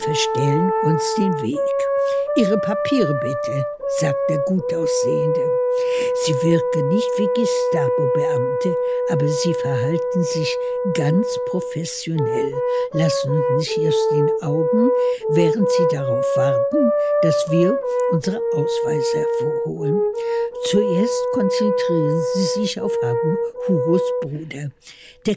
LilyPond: \new Staff \with { instrumentName = "horn" } { \time 4/4 \tempo 4 = 79 a'2 cis''4 d''4~ | d''4 cis''4 b'2~ | b'1~ | b'1 |
a'8 b'8 cis''8 b'8 a'4 b'4 | a'8 b'8 cis''4 d''4 cis''8 b'8 | ais'2 gis'8 ais'8 b'4~ | b'2 ais'4 b'4 | }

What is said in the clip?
verstellen uns den Weg. Ihre Papiere bitte, sagt der Gutaussehende. Sie wirken nicht wie Gestapo-Beamte, aber sie verhalten sich ganz professionell, lassen sich aus den Augen, während sie darauf warten, dass wir unsere Ausweise hervorholen. Zuerst konzentrieren sie sich auf Hugos Bruder. Der